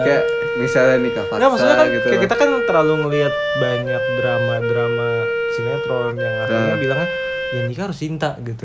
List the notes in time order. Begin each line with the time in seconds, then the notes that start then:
0.00 A#4
1.52 C5
2.31 A#4
3.08 D5
3.84 C5
4.60 A#4
6.16 C5